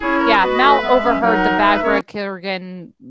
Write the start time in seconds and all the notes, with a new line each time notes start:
0.00 C#4 E4 G#4 C#5
0.19 A#4
0.38 B3 F#4 B4 D#5
0.61 A3
0.81 G#3 B3 E5
1.02 C#4
1.21 F#3 D#4 A#4 F#5
1.59 G#3 E5
1.65 B4
1.81 A#3 C#4 C#5